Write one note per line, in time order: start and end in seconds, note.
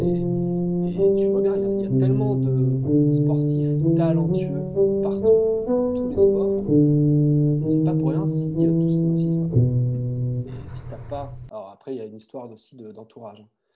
0.00 0.95 F3
0.96 1.89 G3
1.89 2.84 C3
2.85 3.80 D3
3.81 4.28 E3
4.28 4.74 F#3
4.74 5.22 G3
5.22 5.66 A3
5.66 6.14 B3
6.16 6.63 G3
6.68 7.61 D3
7.61 8.55 D#3
8.55 9.50 E3
9.54 10.49 B2